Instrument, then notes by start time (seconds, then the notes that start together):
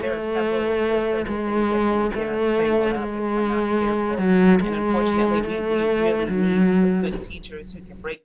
cello
0.00 A3
1.27 G#3
2.14 A3
2.95 G#3
4.17 F#3
4.60 G#3
5.44 A3
6.28 F#3